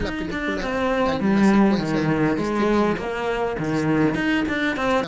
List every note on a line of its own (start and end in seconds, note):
0.00 0.29 D#4
0.30 0.59 D4
0.62 1.20 C4
1.20 1.78 G3
1.78 2.37 D#3
2.37 2.96 G#3
2.96 3.56 A#3
3.58 4.14 D#3
4.14 4.44 D#4
4.48 4.76 D4
4.76 5.04 C4